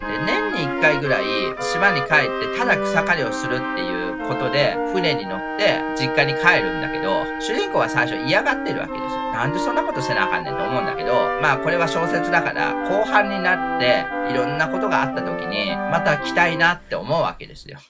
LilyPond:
<<
  \new Staff \with { instrumentName = "flute" } { \time 4/4 \tempo 4 = 115 c''4 f''4 dis''4 f''4 | dis''4 d''4 c''2 | f''2 g''2~ | g''1~ |
g''4 a''4 ais''4 a''4 | g''4 f''4 e''4 f''4 | g''8 f''8 e''4 g''4 f''4 | e''4 d''2 c''4 | }
  \new Staff \with { instrumentName = "oboe" } { \time 4/4 gis'4. ais'8 c''4 d''4 | c''4 b'4 g'2 | c''4 ais'2.~ | ais'1~ |
ais'4 c''4 ais'4 c''4 | b'8 cis''8 d''4 a'2 | g'1~ | g'4 a'4 g'2 | }
  \new Staff \with { instrumentName = "clarinet" } { \time 4/4 dis'4 f'4 g'4 gis'4 | g'2 dis'2~ | dis'4 d'4 dis'2~ | dis'1~ |
dis'2 f'4 fis'4 | g'2. f'4 | d'4 c'2 d'4 | c'4. b16 a16 b4 e'4 | }
  \new Staff \with { instrumentName = "bassoon" } { \time 4/4 gis4 cis'4 c'4 b4 | c'4 g4 c'2 | a4 ais4 dis2~ | dis2. dis'4 |
cis'4 c'4 d'4 dis'4 | e'4 b4 cis'4 d'4 | b4 c'4 e4 b4 | c'4 f4 g4 c4 | }
>>